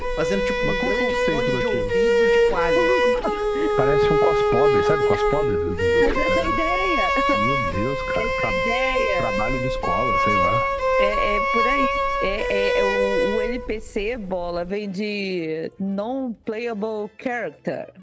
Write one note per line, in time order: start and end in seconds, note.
0.00 1.89 B4
1.89 2.53 A#4
2.54 3.18 B4
3.22 5.78 G#4
5.78 6.10 A#4
6.14 6.43 C5
6.43 7.72 C#5
7.72 9.82 C5
9.82 10.79 C#5
10.79 11.11 C5
11.11 12.37 C#5
12.37 13.66 B4